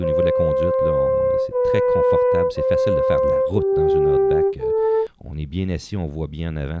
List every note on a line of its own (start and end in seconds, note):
0.00 1.51 C5
1.51 2.53 B4
2.55 3.52 C5
3.52 4.53 G4
4.59 5.07 A4